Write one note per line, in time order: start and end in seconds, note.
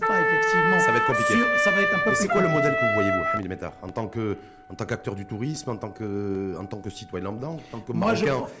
0.01 1.11 A4
1.11 2.24 D5
2.28 3.41 E5
3.41 8.47 F#5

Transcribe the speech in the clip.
pas effectivement, ça va être compliqué. Sur, ça va être un peu. Mais c'est quoi le modèle que vous voyez vous, Hamid Metar, en tant que en tant qu'acteur du tourisme, en tant que en tant que citoyen lambda, en tant que Moi,